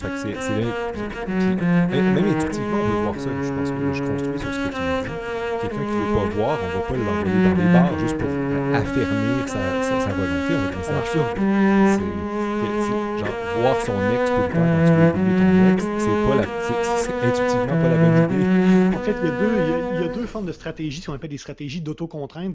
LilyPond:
\new Staff \with { instrumentName = "cello" } { \time 4/4 \tempo 4 = 95 cis'8 c'8 ais8 gis16 ais16 fis8 f8 fis8 dis8 | gis4 cis2 cis'8 c'8 | ais4 gis4 ais4 gis8 fis8 | f8 dis8 cis4 cis'4 c'4 |
cis'4 ais4 g4 gis4~ | gis4 ais4 b4 e4 | fis4 gis4 ais4 b4 | e4 fis4 b2 | }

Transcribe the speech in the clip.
Fait que c'est, puis même intuitivement, on peut voir ça. Je pense que je construis sur ce que tu m'as dit. Quelqu'un qui veut pas voir, on va pas l'envoyer dans des bars juste pour affermir sa, volonté. On va dire, mais c'est absurde. C'est genre voir son ex tout le temps quand tu veux oublier ton ex, c'est pas la, c'est intuitivement pas la bonne idée. En fait, il y a deux, il y a, deux formes de stratégies, ce qu'on appelle des stratégies d'autocontrainte.